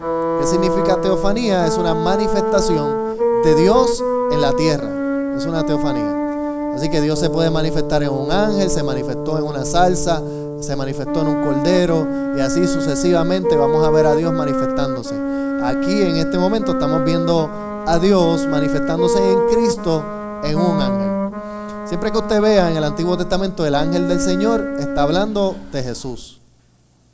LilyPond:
\new Staff \with { instrumentName = "bassoon" } { \time 4/4 \tempo 4 = 76 e2 a2 | ais4 b4 cis'4 d'4~ | d'4 d2.~ | d2 d'4 cis'4~ |
cis'4 ais4 c'4 cis'4~ | cis'4 c'4 gis4 cis'4 | ais4 gis4 g4 gis4~ | gis2 cis'2 | }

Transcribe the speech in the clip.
¿Qué significa teofanía? Es una manifestación de Dios en la tierra. Es una teofanía. Así que Dios se puede manifestar en un ángel, se manifestó en una salsa, se manifestó en un cordero y así sucesivamente vamos a ver a Dios manifestándose. Aquí en este momento estamos viendo a Dios manifestándose en Cristo en un ángel. Siempre que usted vea en el Antiguo Testamento el ángel del Señor, está hablando de Jesús.